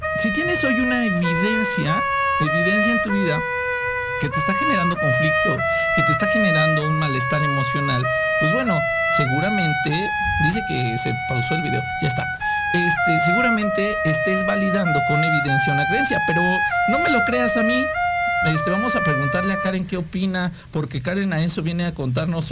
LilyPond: \new Staff \with { instrumentName = "trumpet" } { \time 4/4 \tempo 4 = 97 dis''2 b'4 cis''4 | dis''4 b'2 cis''4 | dis''4 e''4 dis''4 cis''4~ | cis''4 dis''4 e''4 fis''4 |
gis''4 fis''2. | gis''4 f''4 dis''2 | f''4 g''4 gis''4 f''4 | dis''4 f''4 d''2 | }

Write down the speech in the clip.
si tienes hoy una evidencia, evidencia en tu vida que te está generando conflicto, que te está generando un malestar emocional, pues bueno, seguramente, dice que se pausó el video, ya está. Este, seguramente estés validando con evidencia una creencia, pero no me lo creas a mí. Este, vamos a preguntarle a Karen qué opina, porque Karen a eso viene a contarnos